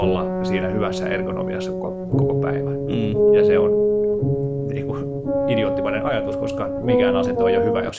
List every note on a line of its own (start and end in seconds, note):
0.00 2.11 F#3
2.11 3.12 C#3
3.12 4.18 G#3
4.21 5.24 C#3
5.24 6.82 C#4
6.86 7.35 B3
7.35 7.88 A#3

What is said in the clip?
olla siinä hyvässä ergonomiassa koko, koko päivä. Mm. Ja se on niin kuin idioottimainen ajatus, koska mikään asento ei ole hyvä, jos